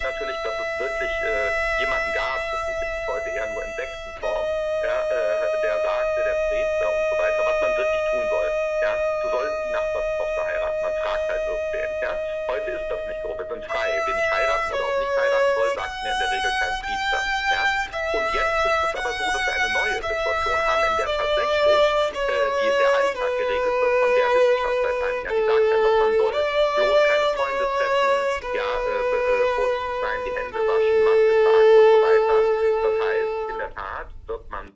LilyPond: \new Staff \with { instrumentName = "violin" } { \time 4/4 \tempo 4 = 57 e''1 | dis''1~ | dis''1~ | dis''4 e''4 cis''4 fis''4 |
g''4 e''4 fis''4 e''4 | d''4 cis''4 b'2 | a'4 d''4 cis''4 b'4~ | b'4 a'2. | }